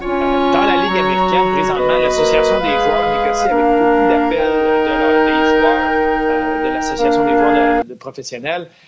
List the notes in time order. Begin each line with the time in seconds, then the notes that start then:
0.00 C#4 F4 C#5 G#5
0.86 F#3 F#4 A#5
1.75 B3 B4 D#5
2.15 A#3
2.59 G#3 G#4 F5
3.49 A#3 D4 A#4
4.34 D#3 D#4 G5
6.97 A#3 D4 F5
7.37 G#4